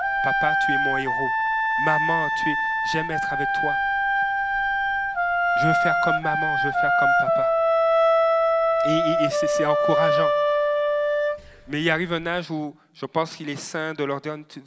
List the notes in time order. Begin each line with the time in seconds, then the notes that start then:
0.00 G5
1.04 A5
3.10 G5
5.15 F5
6.22 G5
6.73 F5
7.25 E5
9.31 D5